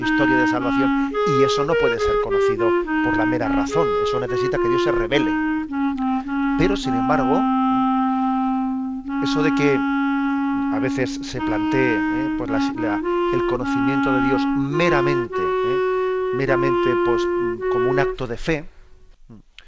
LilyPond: \new Staff \with { instrumentName = "clarinet" } { \time 4/4 \tempo 4 = 106 dis'4 cis'4 gis'4 ais'8 gis'8 | g'8 f'8 dis'4 cis'8 gis'4 fis'8 | f'4 dis'4 cis'8 c'8 cis'4 | c'1 |
cis'1 | dis'2 cis'8 dis'8 f'4 | cis'2 f'4 fis'4~ | fis'4 f'2 fis'4 | }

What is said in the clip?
historia de salvación. Y eso no puede ser conocido por la mera razón. Eso necesita que Dios se revele. Pero, sin embargo, ¿eh? eso de que a veces se plantee ¿eh? pues el conocimiento de Dios meramente meramente pues, mm, como un acto de fe, mm,